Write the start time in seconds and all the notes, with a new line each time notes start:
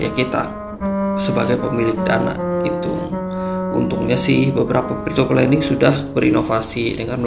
0.00 G#3
0.79 G3
1.56 G#3
1.95 F#3
2.35 F3
3.10 F#3
4.65 G#3
5.41 C#3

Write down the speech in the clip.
ya kita sebagai pemilik dana gitu untungnya sih beberapa peer-to-peer lending sudah berinovasi dengan